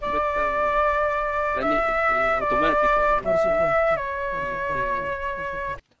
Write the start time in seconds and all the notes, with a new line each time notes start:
0.01 D5
1.61 E5
2.40 D5
3.24 E5
3.96 C#5